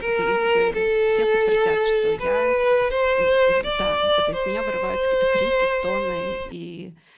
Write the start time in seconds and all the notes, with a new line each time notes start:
0.00 A#4
0.73 A4
2.19 B4
2.90 C5
3.63 D5
4.32 C5